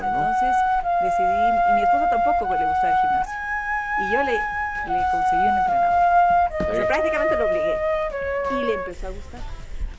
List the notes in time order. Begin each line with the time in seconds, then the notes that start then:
0.00 F#5
0.83 F5
2.42 F#5
3.25 G#5
4.87 F#5
5.68 F5
6.49 D#5
8.11 C#5